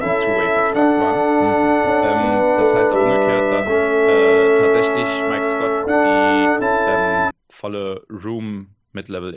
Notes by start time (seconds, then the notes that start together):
0.00 C#4 E4 A4 E5
0.73 D4 F#5
1.85 C#4
2.20 B3 B4
2.57 A3
2.92 G3 E5
3.65 A3 C#4 A4
5.86 D4 F#5
6.60 C#4 E4 A5